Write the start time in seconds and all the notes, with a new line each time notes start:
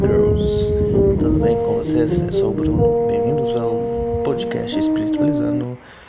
0.00 G#3
0.92 G3
1.16 D#3
1.39 A#3
1.84 D#3
2.09 F3
2.32 G3
2.53 D#3
2.77 A#3
4.72 D#4
5.16 D4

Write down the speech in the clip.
girls, tudo bem com vocês? Eu sou o Bruno, bem-vindos ao podcast Espiritualizando